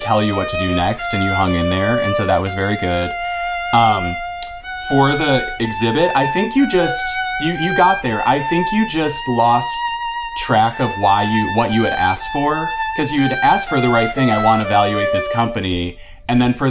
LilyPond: \new Staff \with { instrumentName = "violin" } { \time 4/4 \tempo 4 = 123 dis''2 f''4 d''4~ | d''4 f''2.~ | f''4. fis''2 a''8~ | a''4. fis''2 g''8~ |
g''8 a''2 ais''4.~ | ais''2 a''2 | g''4 a''2 g''4 | f''4 e''4 d''2 | }